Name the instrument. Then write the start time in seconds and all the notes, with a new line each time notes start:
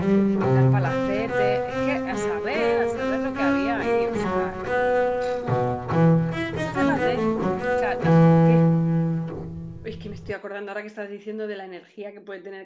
double bass
0.00 G3
0.43 C3
0.86 C4
1.28 B3
1.69 C4
2.11 G#3
2.55 A#3
2.96 C4
3.35 C#4
3.81 A#3
4.14 G#3
4.23 F#3
4.66 B3
5.48 B2
5.91 E3
6.32 E4
6.56 D#4
6.74 C#4
6.96 B3
7.16 A3
7.42 F#3
7.59 B3
8.03 E3